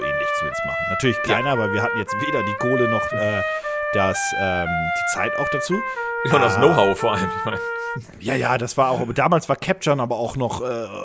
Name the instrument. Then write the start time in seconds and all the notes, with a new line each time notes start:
trumpet
0.00 D5
0.51 E5
1.03 D5
1.27 C5
1.54 A#4
2.07 C5
2.58 D5
3.09 D#5
3.63 D5
4.13 G5
4.65 F5
5.16 D5
5.70 C5
5.95 A#4
6.99 A4
7.50 A#4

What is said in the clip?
ähnlich zumindest machen. Natürlich kleiner, ja. weil wir hatten jetzt weder die Kohle noch äh, das, ähm, die Zeit auch dazu. Ja, und das ah. Know-how vor allem, ich meine. Ja, ja, das war auch, damals war Capturen aber auch noch äh,